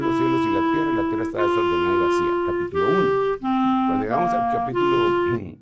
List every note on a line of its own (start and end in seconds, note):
0.00 1.33 E4
1.35 2.70 F4
2.71 3.39 G4
3.39 4.06 C4
4.07 4.71 A#3
4.71 5.39 F4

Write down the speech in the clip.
los cielos y la tierra, y la tierra estaba desordenada y vacía. Capítulo 1. Cuando llegamos al capítulo 5,